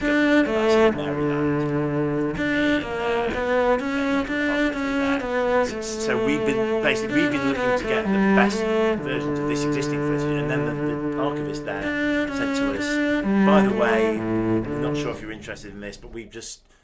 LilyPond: \new Staff \with { instrumentName = "cello" } { \time 4/4 \tempo 4 = 127 d'4 a4 d2~ | d4 d'4 ais4 b4 | cis'4 d'4 cis'4 b4 | a2. d'8 cis'8 |
b8 a8 g4 a4 d4~ | d1~ | d4 d'4 cis'4 d'4 | g4 a4 a,4 d4 | }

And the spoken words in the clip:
government, and that's in Maryland in uh, a huge repository there. So, so, we've been basically we've been looking to get the best versions of this existing footage, and then the, the archivist there said to us, "By the way, we're not sure if you're interested in this, but we've just